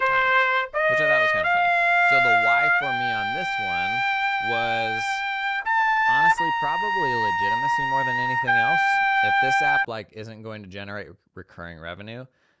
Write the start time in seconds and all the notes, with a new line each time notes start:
0.00 C5
0.73 D#5
1.43 F5
2.81 G5
5.64 A5
6.37 A#5
8.46 G5